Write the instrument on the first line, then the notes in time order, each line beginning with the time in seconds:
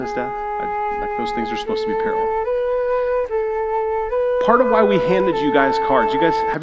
flute
0.00 G#4
1.66 A4
2.44 B4
3.29 A4
4.09 B4
5.32 A4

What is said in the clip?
is death? I, like those things are supposed to be parallel. Part of why we handed you guys cards, you guys have